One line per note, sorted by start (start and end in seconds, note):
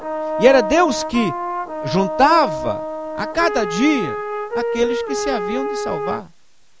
0.00 1.13 D#4
1.13 1.67 F4
1.67 3.37 D#4
3.39 4.50 G#4
4.50 5.07 A#4
5.07 6.20 G#4